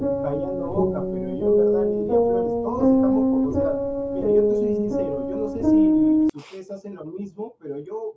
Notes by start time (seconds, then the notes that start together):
0.00 C#4
0.75 F#3
1.40 G#3
2.08 A#3
2.79 C4
3.53 C#4
4.21 G#3
4.90 C#4
5.62 D#4